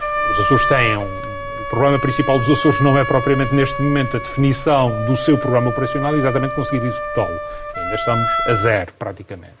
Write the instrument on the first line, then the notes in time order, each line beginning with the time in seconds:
oboe
0.00 D5
0.99 C#5
4.86 D5
7.73 E5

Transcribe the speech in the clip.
os Açores têm um, o problema principal dos Açores não é propriamente neste momento a definição do seu programa operacional, exatamente conseguir executá-lo. Ainda estamos a zero, praticamente.